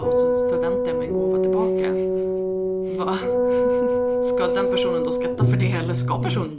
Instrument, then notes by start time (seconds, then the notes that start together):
tuba
0.01 B3
1.07 F#3
3.21 B3
5.40 B2